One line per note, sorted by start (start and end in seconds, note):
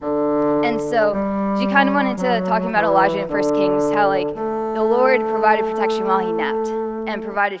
0.00 1.10 D3
1.12 2.17 G3
2.17 2.71 F#3
2.75 3.28 E3
3.28 4.34 D3
4.34 7.34 A3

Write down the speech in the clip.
And so she kind of went into talking about Elijah in First Kings, how like the Lord provided protection while he napped and provided